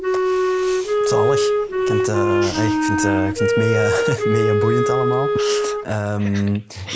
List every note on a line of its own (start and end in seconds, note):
0.00 0.83 F#4
0.83 1.67 G#4
1.68 2.09 F#4
2.09 2.50 F4
2.50 3.33 D#4
3.34 4.17 A#4
4.17 5.84 G#4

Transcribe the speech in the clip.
Zalig. Ik vind, uh, ik vind, uh, ik vind het mega, mega boeiend allemaal. Um,